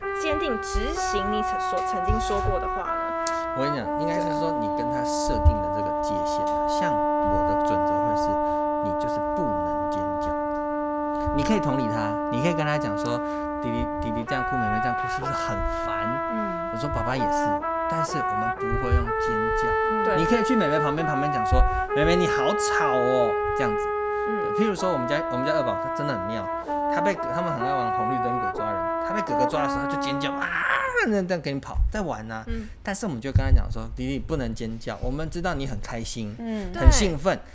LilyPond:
\new Staff \with { instrumentName = "trombone" } { \time 4/4 \tempo 4 = 63 g'4 fis'2 e'4 | d'1~ | d'1~ | d'2. fis'4 |
e'2 d'8 e'8 fis'8 g'8 | a'2 fis'4 gis'4~ | gis'2 e'2 | d'8 e'8 fis'4 e'8. d'16 cis'4 | }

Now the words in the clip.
坚定执行你曾所曾经说过的话呢？我跟你讲，应该是说你跟他设定的这个界限呢、像我的准则会是，你就是不能尖叫。你可以同理他，你可以跟他讲说，弟弟弟弟这样哭，妹妹这样哭，是不是很烦？嗯，我说爸爸也是，但是我们不会用尖叫。对你可以去妹妹旁边旁边讲说，妹妹你好吵哦，这样子。嗯，譬如说我们家我们家二宝他真的很妙，他被他们很爱玩红绿灯鬼抓人，他被哥哥抓的时候他就尖叫啊，那这样给你跑在玩呢、嗯但是我们就跟他讲说，弟弟不能尖叫，我们知道你很开心，嗯很兴奋，